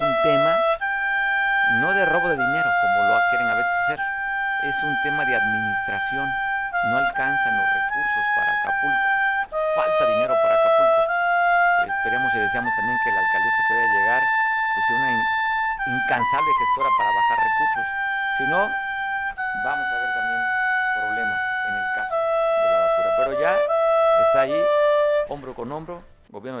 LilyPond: \new Staff \with { instrumentName = "clarinet" } { \time 4/4 \tempo 4 = 76 e''4 g''2 f''4~ | f''4 g''2.~ | g''8 f''8 g''4 gis''4 g''4 | dis''4 e''4 f''4 g''4 |
a''1 | g''8 b''16 c'''16 b''16 c'''16 ais''8 a''8 g''4.~ | g''8 fis''2.~ fis''8 | e''4. d''8 e''4 d''4 | }